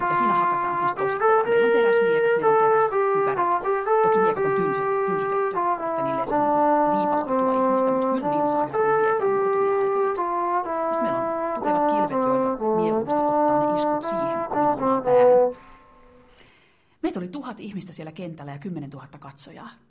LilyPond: \new Staff \with { instrumentName = "trombone" } { \time 4/4 \tempo 4 = 124 f'2 g'8 a'8 ais'4~ | ais'4 a'4 g'4 f'8 g'8 | a'4 g'2~ g'8 f'8 | e'4 d'2 c'4~ |
c'4 d'4 a'4 g'4~ | g'4 f'4 e'2 | d'4 c'4 a4 d'4~ | d'4 e'4 d'8 c'8 b4 | }